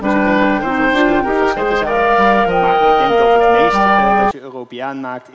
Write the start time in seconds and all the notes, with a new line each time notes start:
0.00 G3 D4 B4 G5
0.60 C4 D#4 C5
0.92 D4 F4
1.23 D#4 G4 A#4
1.55 G#3 G#4 C5
1.85 A#4 D5 F5
2.17 G3
2.45 F3 D#5 G5
2.80 D#3
3.07 A#3 F5
3.39 D5
3.71 G3 G5
4.02 G#4